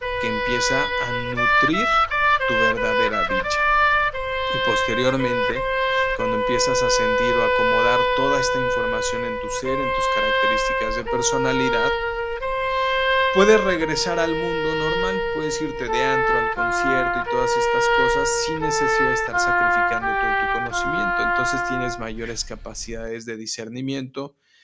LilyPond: \new Staff \with { instrumentName = "oboe" } { \time 4/4 \tempo 4 = 87 b'2 d''8 e''8 d''8 c''8 | b'8 e''16 c''16 d''4 c''4. b'8 | c''4 b'2.~ | b'2 c''2 |
ais'2 c''2 | ais'2. a'4 | f'4 ais'2 a'4 | f'4 g'4 f'2 | }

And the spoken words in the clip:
que empieza a nutrir tu verdadera dicha. Y posteriormente, cuando empiezas a sentir o acomodar toda esta información en tu ser, en tus características de personalidad, puedes regresar al mundo normal, puedes irte de antro al concierto y todas estas cosas sin necesidad de estar sacrificando todo tu conocimiento. Entonces tienes mayores capacidades de discernimiento,